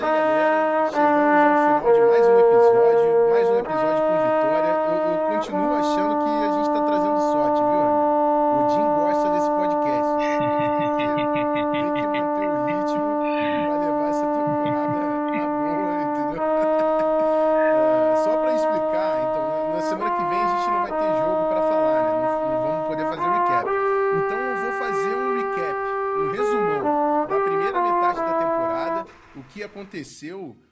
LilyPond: \new Staff \with { instrumentName = "trombone" } { \time 4/4 \tempo 4 = 66 dis'4 d'4 ais2 | dis'2 d'2~ | d'1~ | d'1~ |
d'2 dis'2~ | dis'2 f'4 dis'4~ | dis'4. f'8 g'2~ | g'4 gis'8 d'8 g'8 f'8 e'4 | }